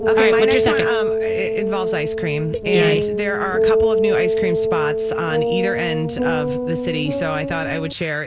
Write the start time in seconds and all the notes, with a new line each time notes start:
0.00 A3
2.62 G#3
3.51 A3
5.27 A#3
6.16 B3
7.04 C#4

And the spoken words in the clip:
Okay, right, my what's your next second? one um, it involves ice cream, and Yay. there are a couple of new ice cream spots on either end of the city. So I thought I would share.